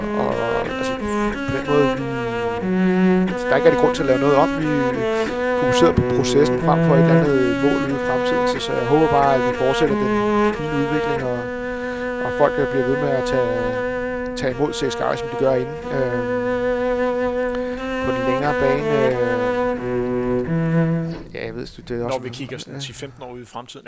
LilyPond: \new Staff \with { instrumentName = "cello" } { \time 4/4 \tempo 4 = 91 gis8 ais8 c'8 gis8 cis'8 c'8 ais4 | fis4 b4 cis'4 b8 a8 | b4 b,4 e4 cis'4 | b4 ais4 b8 ais8 gis4 |
ais4 b2.~ | b2 ais2 | b2. c'4 | b8 a8 b4 b,4 e4 | }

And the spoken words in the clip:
og, og altså, på den måde, vi altså, der er ikke rigtig grund til at lave noget om. Vi fokuserer på processen frem for et eller andet mål ude i fremtiden. Så, så jeg håber bare, at vi fortsætter den fine udvikling, og, og folk der bliver ved med at tage, tage imod CSKI, som de gør inden. Øhm, på den længere bane... Øh, Ja, jeg ved, det er Når vi kigger sådan 10-15 år ud i fremtiden.